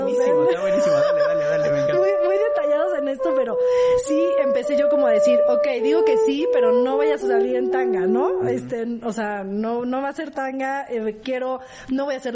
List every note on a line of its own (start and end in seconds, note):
0.00 0.58 B4
0.58 3.18 D5
3.18 3.46 C5
3.48 4.03 B4
4.03 4.61 C#5
4.62 5.77 D5
5.77 6.35 A4
6.37 6.89 B4
6.89 7.18 A4
7.20 7.47 G4
7.47 8.63 F#4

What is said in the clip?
buenísimo, en- está buenísimo. Dale, dale, dale, me encanta. muy, muy detallados en esto, pero sí empecé yo como a decir, ok, digo que sí, pero no vayas a salir en tanga, ¿no? Este, o sea, no, no va a ser tanga, eh, quiero, no voy a ser